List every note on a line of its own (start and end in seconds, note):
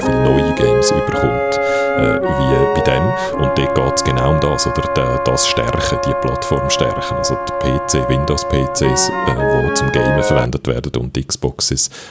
0.00 0.56 C4
0.00 0.58 D#4
0.00 0.55 G#4
0.00 1.10 G#5
0.55 1.11 G#3
0.55 2.21 G#4
0.55 1.10 C5
1.11 1.94 C#4
1.11 9.91 C#5
1.11 2.21 F5
1.94 2.19 C4
2.19 2.47 F#3
2.19 3.31 F#4
2.19 3.30 A#5
2.49 2.75 G#3
2.75 3.02 A#3
3.02 3.29 F#3
3.30 8.82 C#4
3.30 8.82 F4
3.30 8.81 G#5
8.81 9.36 F#3
8.81 9.11 F#4
8.81 9.36 A#5
9.12 9.36 F4
9.36 10.45 G#3
9.36 9.63 D#4
9.36 10.19 G#5
9.66 9.93 C#4
9.93 10.45 D#4
9.93 10.45 C5
10.19 10.45 F#5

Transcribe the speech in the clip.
viele neue Games überkommt äh, wie bei dem. Und dort geht es genau um das, oder das Stärken, die Plattform stärken. Also die PC, Windows-PCs, äh, die zum Gamen verwendet werden und die Xboxes